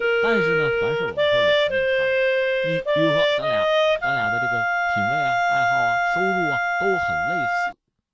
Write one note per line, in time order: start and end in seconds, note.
0.00 1.14 A#4
1.16 1.69 D5
1.69 2.84 C5
2.85 3.41 D5
3.41 3.98 D#5
4.00 7.72 F5